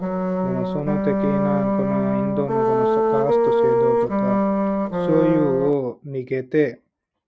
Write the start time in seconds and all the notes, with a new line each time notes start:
0.00 F#3
0.86 G3
2.47 A3
3.26 A#3
4.08 G3
4.90 F3